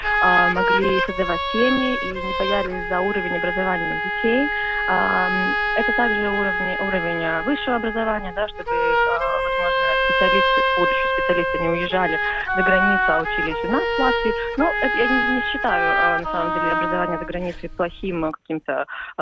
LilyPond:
\new Staff \with { instrumentName = "oboe" } { \time 4/4 \tempo 4 = 111 gis'4 ais'8 c''8 cis''2 | c''4 gis'2.~ | gis'1~ | gis'1 |
ais'4 c''2.~ | c''2 gis'4 fis'4~ | fis'8 gis'8 ais'2 gis'4~ | gis'4 g'4 dis'2 | }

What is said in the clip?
а, могли создавать семьи и не боялись за уровень образования детей. Это также уровень, уровень э, высшего образования, да, чтобы, э, возможно, специалисты, будущие специалисты не уезжали за границу, а учились у нас в Латвии. Но я не, не считаю, э, на самом деле, образование за границей плохим каким-то